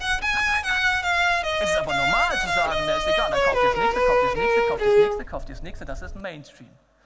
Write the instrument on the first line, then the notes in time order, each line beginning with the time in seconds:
violin
0.00 F#5
0.21 G#5
0.63 F#5
1.02 F5
1.43 D#5
1.88 F5
2.30 F#5
2.46 F5
2.70 D#5
3.33 C#5
3.53 B4
3.74 A#4
3.93 B4
4.34 A#4
4.79 G#4